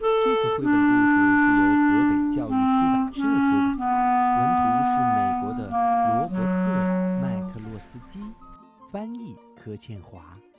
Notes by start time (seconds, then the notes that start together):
0.00 A4
0.60 D4
2.46 C4
3.16 C#4
3.76 B3
5.68 A#3
6.28 F#3